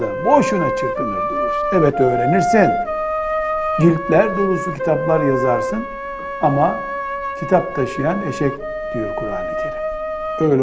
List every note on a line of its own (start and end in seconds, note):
0.00 0.94 C5
0.94 1.90 D5
1.92 2.85 F5
2.85 3.80 D#5
3.80 4.75 C#5
4.78 5.71 C5
5.71 8.57 C#5
8.58 10.48 D#5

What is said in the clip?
da boşuna çırpınır durursun. Evet öğrenirsin. Ciltler dolusu kitaplar yazarsın ama kitap taşıyan eşek diyor Kur'an-ı Kerim. Öyle